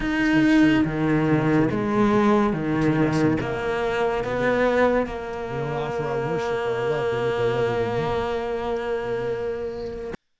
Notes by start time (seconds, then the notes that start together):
0.00 D#4
0.85 D#3
1.71 G#3
2.53 D#3
3.40 A#3
4.24 B3
5.06 A#3